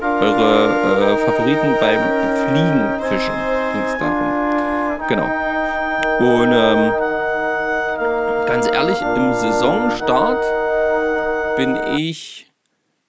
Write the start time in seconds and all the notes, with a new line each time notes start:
0.00 D4 F4 A#4 F5
0.99 D#4 G5
1.99 C#4
2.98 C4 C5 G#5
3.98 D4 F4 A#4
4.97 D#4 G5
5.99 D#3
6.99 F#5
7.96 A#3 F5
9.00 A#2 D4
9.98 D#3 D#4 F#5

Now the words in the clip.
Eure äh, Favoriten beim Fliegenfischen ging es darum. Genau. Und ähm, ganz ehrlich, im Saisonstart bin ich,